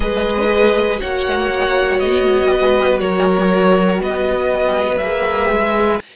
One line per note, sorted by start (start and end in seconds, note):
0.00 1.00 G#3
0.00 0.97 G#4
0.00 1.00 B4
0.00 1.00 D#5
0.97 1.99 A#3
0.97 4.97 F#4
0.97 2.50 C#5
0.97 1.99 F#5
1.99 2.99 B3
1.99 2.99 D#5
2.53 3.01 B4
2.99 4.00 F#3
2.99 4.01 A#4
2.99 3.99 C#5
4.00 5.00 B3
4.00 6.00 B4
4.00 4.97 D#5
4.97 5.49 A#3
4.97 6.00 G#4
4.97 5.97 E5
5.49 5.99 G#3